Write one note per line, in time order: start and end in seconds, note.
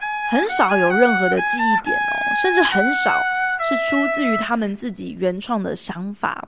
0.00 0.45 G#5
0.48 0.69 F#5
0.69 0.90 G#5
0.90 1.35 F#5
1.36 1.58 G#5
1.58 1.80 A5
1.84 2.71 G#5
2.71 3.59 F#5
3.59 4.48 E5